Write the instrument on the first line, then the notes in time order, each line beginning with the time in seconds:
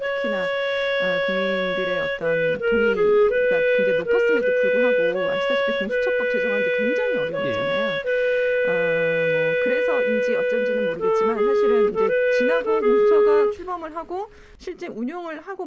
clarinet
0.00 C#5
2.21 B4
2.59 A#4
2.95 G#4
3.30 B4
4.05 A#4
4.40 B4
5.14 C#5
5.88 B4
7.32 C#5
8.04 B4
10.99 A4
11.34 G#4
11.93 A4
12.08 B4
12.64 A4
12.80 G#4